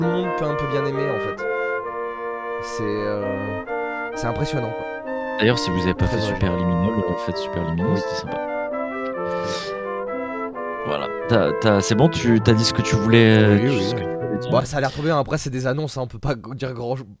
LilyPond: <<
  \new Staff \with { instrumentName = "trumpet" } { \time 4/4 \tempo 4 = 131 ais'8 c''8 d''4 dis''4 f''4 | d''2. dis''4 | f''4 g''2 a''4 | ais''4 a''4 ais''2~ |
ais''4 a''4 g''8 f''8 e''4 | d''2 e''4 d''4 | e''8 d''8 c''4 b'4 a'4~ | a'4 b'4 g'4 fis'4 | }
  \new Staff \with { instrumentName = "horn" } { \time 4/4 f'4 ais'2 c''4 | ais'2.~ ais'8 a'8 | ais'2. c''4 | ais'4 c''4 d''2~ |
d''4 c''4 d''4. c''8~ | c''4 b'4. a'8 gis'8 a'8 | b'4. a'4 gis'8 e'4~ | e'4 fis'4. e'4 dis'8 | }
  \new Staff \with { instrumentName = "trombone" } { \time 4/4 d'8 dis'8 f'4 g'4 f'4~ | f'2. dis'4 | d'4 dis'2. | f'4 dis'4 f'2 |
e'4 f'8 e'8 d'4 e'8 g'8 | a'4 g'8 f'8 e'4 f'4 | e'2~ e'8. d'16 c'4~ | c'4 b2. | }
  \new Staff \with { instrumentName = "tuba" } { \time 4/4 ais4. a8 g4 a4 | ais2. c'4 | ais4 dis'4 cis'4 c'4 | d'4 c'4 ais2 |
g4 a4 b4 c'4 | f4 g4 c'4 b8 a8 | gis8 e8 a4 e4 a,4 | a4 dis4 e4 b,4 | }
>>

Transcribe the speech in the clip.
le monde peut un peu bien aimer en fait. C'est euh, c'est impressionnant quoi. D'ailleurs, si vous n'avez pas Très fait original. Super Liminal, faites Super Liminal, Oui. c'était sympa. Très bien. Voilà. C'est bon, tu as dit ce que tu voulais, Oui, tu- oui, ce oui. que tu voulais dire Bah, ça a l'air trop bien. Après, c'est des annonces, hein, on peut pas dire grand